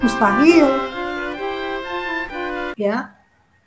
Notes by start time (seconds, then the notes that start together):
0.00 C3 E4 G4 C5
0.23 F4 D5
0.45 C4 G4 C5 E5
0.89 D4 F4 F5
1.16 B4
1.33 G4 C5 G5
1.39 E4
1.83 F4 A5
2.04 E4
2.28 D4 F4 B4 G5
2.55 F5